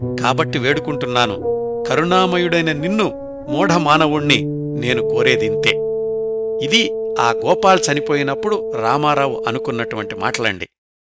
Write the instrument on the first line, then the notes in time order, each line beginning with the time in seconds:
tuba
0.00 B2
0.70 B3
1.41 A#3
2.08 B3
2.78 C#4
3.47 D4
4.17 D3
4.87 A3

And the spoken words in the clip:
కాబట్టి వేడుకుంటున్నాను. కరుణామయుడైన నిన్ను మూఢమానవుణ్ణి నేను కోరేదింతే. ఇది ఆ గోపాల్ చనిపోయినప్పుడు రామారావు అనుకున్నటువంటి మాటలండి.